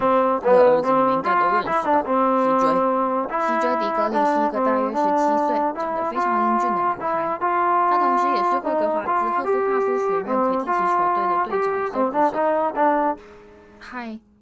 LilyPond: \new Staff \with { instrumentName = "trombone" } { \time 4/4 \tempo 4 = 146 c'4 b4 c'4 f'4 | e'8 d'8 c'2. | e'2 d'4 c'4 | d'2 e'4 f'4~ |
f'4 e'4 f'2~ | f'4 dis'4 f'4 g'4~ | g'4 c'4 f'2 | g'4 c'8 d'8 dis'4 d'4 | }